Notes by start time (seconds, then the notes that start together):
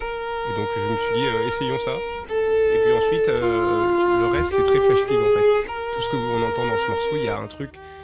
0.00 A#4
2.28 A4
3.41 F4
4.51 G4
5.08 G#4
5.67 A#4